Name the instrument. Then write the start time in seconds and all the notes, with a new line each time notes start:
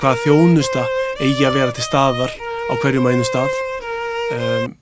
violin
0.00 A#4
0.58 C5
1.15 D5
1.75 D#5
2.38 A#4
2.93 C5
3.80 A#4
4.37 C5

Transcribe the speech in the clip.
hvaða þjónusta eigi að vera til staðar á hverjum einu stað um,